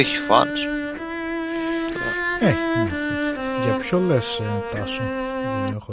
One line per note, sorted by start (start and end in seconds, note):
0.00 0.95 D4
0.97 1.93 E4
1.94 2.40 F4
2.40 2.87 E4
2.90 3.35 D4
3.35 3.81 C4
3.81 4.76 A#3
4.78 5.73 C4